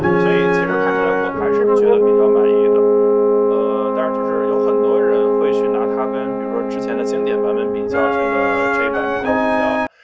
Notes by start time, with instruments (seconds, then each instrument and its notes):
0.00 tuba F3, trombone C#4, horn G#4, trumpet G#5
0.65 tuba F#3, horn A#4, trumpet F#5
1.33 tuba G#3, horn G#4, trumpet D#5
1.65 trombone C4
1.82 trombone A#3
1.97 trombone C4
7.89 tuba C#4, trombone C#4, trumpet F5
8.92 trumpet F#5
9.22 tuba C4, trombone D#4, trumpet G#5